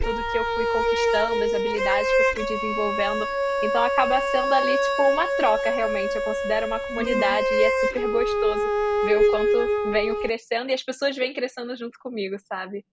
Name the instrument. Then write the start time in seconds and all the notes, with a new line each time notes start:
violin
0.02 A#4
1.76 C5
2.36 C#5
7.04 C5
7.96 G#4